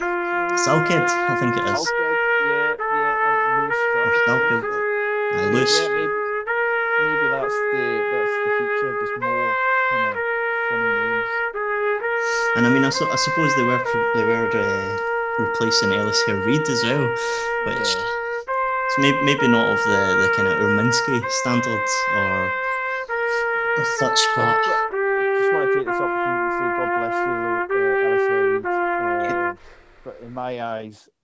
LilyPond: \new Staff \with { instrumentName = "trumpet" } { \time 4/4 \tempo 4 = 65 f'2 ais'4 a'4 | ais'4 gis'2 ais'4 | gis'2 c''4 ais'4~ | ais'8 gis'8 ais'4 c''4 ais'4~ |
ais'1 | c''4 ais'2 c''4~ | c''4 ais'4 a'4 g'4 | f'2 g'4 f'4 | }